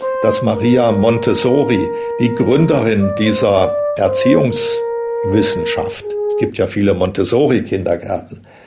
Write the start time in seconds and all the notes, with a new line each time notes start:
0.00 C5
0.52 A#4
2.99 D5
3.24 C5
3.50 D5
4.02 C5
4.47 A#4
6.00 G#4